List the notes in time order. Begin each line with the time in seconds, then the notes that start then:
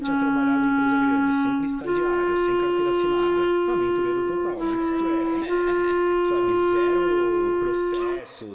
0.00 C#4
1.84 F4
4.57 E4
5.47 F4